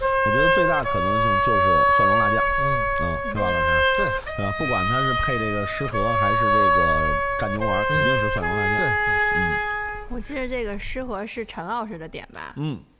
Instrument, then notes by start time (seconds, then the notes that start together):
oboe
0.00 C5
0.83 C#5
3.35 C5
4.26 D#5
5.92 C#5
7.59 C5
8.41 G#4